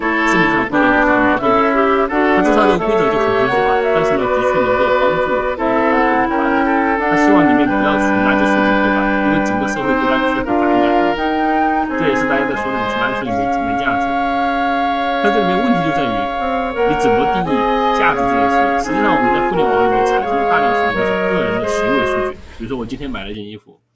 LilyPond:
<<
  \new Staff \with { instrumentName = "flute" } { \time 4/4 \tempo 4 = 86 cis''4 d''4 e''4 fis''4 | e''4 fis''8 e''8 d''2 | e''8 fis''8 g''4 fis''4 g''4~ | g''2. f''4 |
g''4 gis''2 f''4~ | f''1 | fis''4 gis''4 f''4 gis''4 | fis''4 f''4 dis''2 | }
  \new Staff \with { instrumentName = "oboe" } { \time 4/4 a'4 g'8 fis'8 e'4 a'8 b'8 | cis''2 b'2 | a'4 ais'8 a'4. b'4~ | b'2 c''4 ais'4~ |
ais'4 gis'4 c''4 cis''4~ | cis''1~ | cis''4 dis''4 cis''4 gis'4 | ais'8 c''8 cis''2 c''4 | }
  \new Staff \with { instrumentName = "clarinet" } { \time 4/4 e'4 d'4 a'8 g'8 fis'8 gis'8 | a'8 g'8 fis'2. | e'2 d'2~ | d'2 dis'4 f'4 |
dis'2 gis'2~ | gis'1 | ais'4 gis'2 dis'8 f'8 | fis'4 gis'4 ais'4 gis'8 fis'8 | }
  \new Staff \with { instrumentName = "bassoon" } { \time 4/4 a4 b4 cis'4 d'4 | a4 ais4 b2 | c'4 cis'4 d'4 g4~ | g2 c'4 d'4 |
dis'4 c'4 gis4 cis'4~ | cis'2.~ cis'8 c'8 | ais4 c'4 cis'4 c'4 | ais4 gis4 fis4 gis4 | }
>>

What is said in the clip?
制定这套规则的这个矛盾点。它至少这个规则就很中心化，但是呢，的确能够帮助这个 f i r e c o i n 去发展。他希望里面不要存垃圾数据，对吧？因为整个社会对垃圾数据很反感。这也是大家在说的，你存垃圾数据没没价值。但这里面问题就在于，你怎么定义价值这件事情？实际上，我们在互联网里面产生的大量数据都是个人的行为数据。比如说，我今天买了一件衣服，